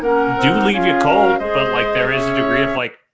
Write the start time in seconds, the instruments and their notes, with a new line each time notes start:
0.00 bassoon A#3, clarinet C#4, oboe A#4, flute F#5
0.36 bassoon C4, clarinet D#4
0.71 bassoon C#4, clarinet F4, oboe G#4, flute F5
1.07 clarinet F#4, oboe A#4
1.38 bassoon G#3, clarinet G#4, oboe C5, flute D#5
2.09 bassoon C#4, oboe C#5, flute E5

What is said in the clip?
do leave you cold, but like there is a degree of like